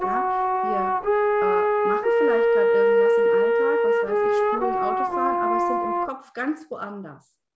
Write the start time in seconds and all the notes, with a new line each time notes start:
0.00 F#4
1.03 G#4
2.03 A#4
4.07 G#4
4.60 F#4
5.11 F4